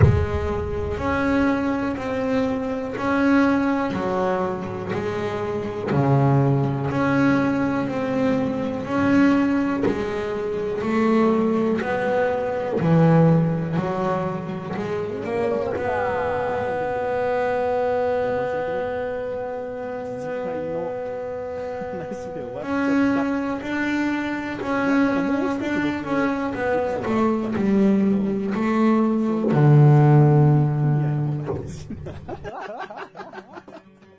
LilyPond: \new Staff \with { instrumentName = "double bass" } { \time 4/4 \tempo 4 = 61 gis4 cis'4 c'4 cis'4 | fis4 gis4 cis4 cis'4 | c'4 cis'4 gis4 a4 | b4 e4 fis4 gis8 ais8 |
b1~ | b2. cis'4 | d'4 cis'4 d'8 cis'8 b8 a8 | g4 a4 d2 | }